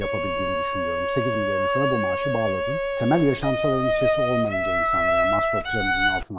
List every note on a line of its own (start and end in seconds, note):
0.01 3.40 C#5
3.42 4.50 D#5
4.50 5.63 E5
5.64 6.21 F#5